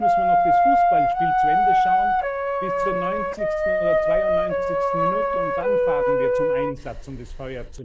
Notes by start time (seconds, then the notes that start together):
0.00 F5
1.12 F#5
2.21 C#5
3.37 D#5
4.49 C#5
5.62 B4